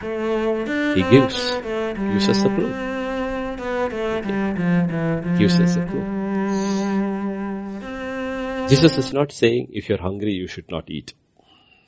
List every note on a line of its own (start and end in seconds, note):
0.01 0.66 A3
0.66 0.98 D4
0.98 1.31 C4
1.31 1.63 B3
1.63 1.95 A3
1.96 2.61 G3
2.61 3.58 C4
3.58 3.90 B3
3.90 4.23 A3
4.23 4.56 G3
4.56 4.89 F3
4.90 5.23 E3
5.23 5.86 F3
5.86 7.81 G3
7.81 9.12 C4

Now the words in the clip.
He gives, gives us a clue. Okay. Gives us a clue. Jesus is not saying if you're hungry you should not eat.